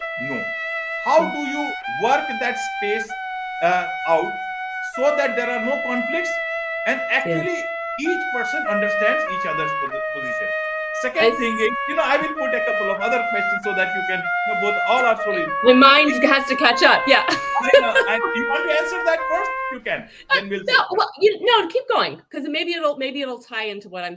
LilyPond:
\new Staff \with { instrumentName = "trumpet" } { \time 4/4 \tempo 4 = 97 e''2 fis''4 g''4~ | g''4 fis''2. | e''1~ | e''4 fis''4 dis''4 cis''4 |
dis''2 cis''2 | dis''4 f''4 fis''4 f''4~ | f''8 dis''8 cis''4 dis''8 cis''8 c''4 | cis''8 c''8 ais'2 c''4 | }